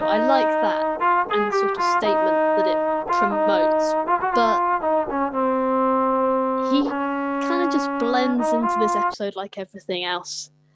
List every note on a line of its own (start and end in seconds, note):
0.00 1.00 D#4
1.00 1.25 F4
1.30 1.51 G#4
1.51 1.76 G4
1.77 2.02 F4
2.04 3.06 D#4
3.08 3.31 F4
3.31 4.07 D#4
4.07 4.19 F4
4.21 4.32 F#4
4.32 4.81 F4
4.81 5.06 D#4
5.10 5.32 C#4
5.32 6.84 C4
6.89 8.38 C#4
8.38 8.62 D#4
8.62 9.13 F4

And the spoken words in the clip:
I like that and the sort of statement that it promotes. But he kind of just blends into this episode like everything else